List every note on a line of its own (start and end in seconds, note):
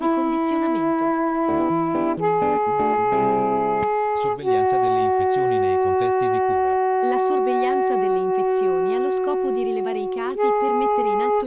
0.00 2.15 E4
2.18 4.36 G#4
4.38 10.34 F#4
10.34 11.43 G#4